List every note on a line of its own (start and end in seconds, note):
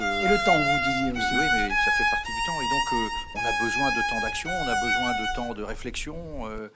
0.00 1.11 F5
1.15 1.69 F#5
1.69 2.24 G#5
2.24 3.35 A#5
3.35 4.44 G#5
4.44 5.56 F#5